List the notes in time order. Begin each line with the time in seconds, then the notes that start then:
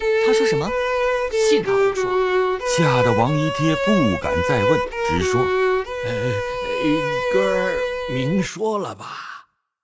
0.00 A4
0.65 B4
1.30 A4
1.65 G4
1.95 F#4
2.59 B4
3.26 C#5
4.22 B4
4.91 A#4
5.20 F#4
5.84 B4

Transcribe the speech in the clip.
他说什么？信他胡说！”吓得王一贴不敢再问，直说：“哎，哥儿明说了吧？